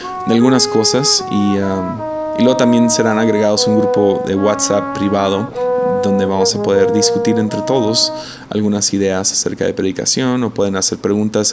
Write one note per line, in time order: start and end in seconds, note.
0.00 0.39 F#4
0.39 1.18 G#4
1.18 1.57 F#4
1.59 1.97 E4
1.97 3.53 D#4
3.53 4.32 B3
4.32 5.51 C#4
5.52 6.31 B3
6.32 6.51 A#3
6.51 6.70 G#3
6.70 7.47 A#3
7.47 8.26 D#4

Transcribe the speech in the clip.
algunas cosas y, um, y luego también serán agregados un grupo de WhatsApp privado donde vamos a poder discutir entre todos algunas ideas acerca de predicación o pueden hacer preguntas.